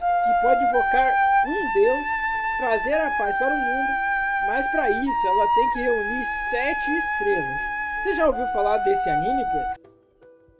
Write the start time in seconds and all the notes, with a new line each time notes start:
0.00 F5
0.72 G5
1.44 A5
2.90 G#5
3.24 G5
5.06 A#5
5.74 G#5
8.30 F#5